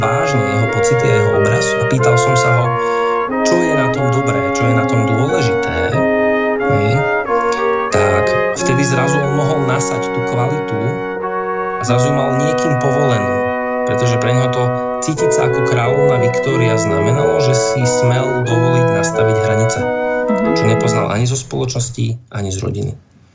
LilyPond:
<<
  \new Staff \with { instrumentName = "trumpet" } { \time 4/4 \tempo 4 = 91 f''2 dis''4 f''4 | cis''4 dis''4 f''2 | fis''4 dis''4 f''4 cis''4 | dis''4 gis''4 fis''2~ |
fis''4 cis''4 dis''2~ | dis''2. b'4 | e''2 fis''2 | gis''4 fis''4.~ fis''16 e''4~ e''16 | }
  \new Staff \with { instrumentName = "horn" } { \time 4/4 cis''2. c''4 | ais'4 gis'2. | ais'4 gis'2 ais'4 | c''4 cis''8 b'8 ais'2~ |
ais'2 b'2~ | b'2. fis'4 | b'4 a'8 gis'8 cis''4 b'8 fis'8 | b'4 cis''4 b'2 | }
  \new Staff \with { instrumentName = "trombone" } { \time 4/4 gis'4 ais'2 f'4~ | f'4 dis'4 cis'2~ | cis'4 dis'4 cis'8 dis'8 f'8 g'8 | gis'4 cis'2.~ |
cis'4 fis'2.~ | fis'2. dis'8 cis'8 | b4 e'2 dis'4 | e'2 dis'4 gis'4 | }
  \new Staff \with { instrumentName = "tuba" } { \time 4/4 cis'8 c'8 ais8 gis8 g4 a4 | ais4 c'4 cis'4 c'4 | ais4 c'4 cis'4 ais4 | gis8 fis8 f4 fis2~ |
fis2 b2~ | b2. a4 | gis8 fis8 e4 a4 b4 | e4 a4 b4 e4 | }
>>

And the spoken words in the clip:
vážne jeho pocity a jeho obraz a pýtal som sa ho, čo je na tom dobré, čo je na tom dôležité, hej, tak vtedy zrazu on mohol nasať tú kvalitu a zrazu mal niekým povolenú. Pretože pre neho to cítiť sa ako kráľovna Viktória znamenalo, že si smel dovoliť nastaviť hranice. Uh-huh. Čo nepoznal ani zo spoločnosti, ani z rodiny.